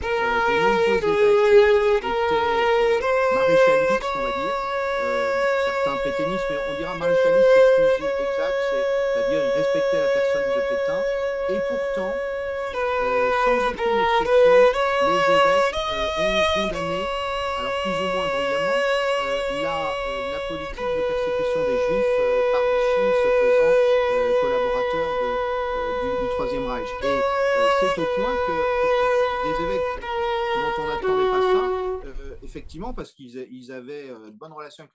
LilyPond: \new Staff \with { instrumentName = "violin" } { \time 4/4 \tempo 4 = 60 ais'4 gis'4 ais'4 c''4 | cis''2. c''4 | cis''1~ | cis''8. b'4 ais'8 b'8 cis''4 dis''16~ |
dis''8. cis''2.~ cis''16~ | cis''8. b'2.~ b'16~ | b'2. cis''4 | b'2 ais'4 fis'4 | }